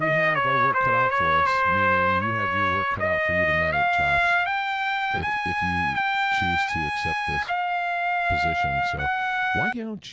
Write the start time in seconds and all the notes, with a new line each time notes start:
0.00 D#5
0.34 C#5
0.74 C5
1.10 C#5
1.46 C5
2.21 C#5
2.99 D#5
3.72 F5
4.46 G5
5.22 G#5
5.95 G5
6.69 G#5
7.48 F5
8.98 F#5